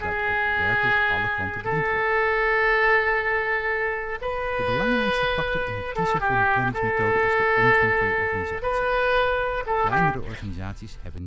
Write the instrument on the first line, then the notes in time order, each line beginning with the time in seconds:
oboe
0.00 G#4
1.64 A4
4.21 B4
5.95 A4
6.20 G4
6.74 A4
8.62 B4
9.66 A4
9.90 G4